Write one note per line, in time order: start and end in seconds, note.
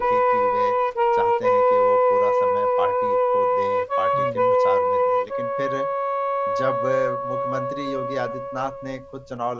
0.00 0.94 B4
0.94 1.41 A#4
1.41 3.87 B4
3.87 4.34 C#5
4.34 5.26 B4
5.26 9.37 C#5